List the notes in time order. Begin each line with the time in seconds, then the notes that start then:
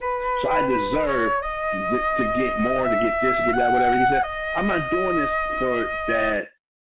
0.00 B4
1.06 C#5
1.41 D#5
2.82 E5
3.52 F#5
4.23 D#5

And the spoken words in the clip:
So I deserve to, to get more, to get this, to get that, whatever. He said, I'm not doing this for that.